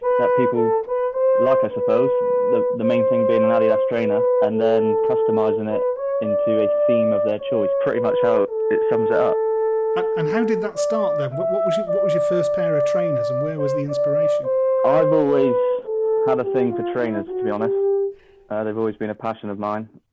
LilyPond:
\new Staff \with { instrumentName = "horn" } { \time 4/4 \tempo 4 = 106 b'4 a'8 b'8 c''4 b'4~ | b'4 c''2 b'4 | a'2 b'8 cis''8 d''4~ | d''4 cis''4 b'4 a'4~ |
a'2. d''4 | e''4 d''2. | c''8 d''4 c''4. b'4 | a'4 g'8 f'8 e'8 fis'8 g'4 | }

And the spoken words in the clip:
that people like, I suppose. The the main thing being an Adidas trainer, and then customizing it into a theme of their choice. Pretty much how it sums it up. And, and how did that start then? What, what was your, what was your first pair of trainers, and where was the inspiration? I've always had a thing for trainers, to be honest. Uh, they've always been a passion of mine.